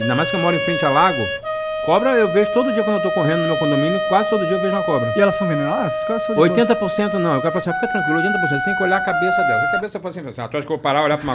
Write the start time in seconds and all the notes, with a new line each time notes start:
0.00 C#5
1.42 D#5
7.67 F#5
9.09 F5